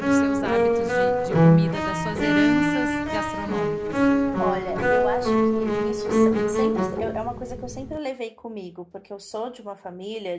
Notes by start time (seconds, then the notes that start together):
0.00 C#4
0.46 A#3
0.88 B3
1.33 E3
1.73 D#4
2.19 D4
3.06 D#4
3.49 G#3
3.92 C#4
4.34 F#3
4.81 B3
5.25 A3
5.66 G#3
6.11 A3
6.34 G#3
6.54 A3
6.75 F#3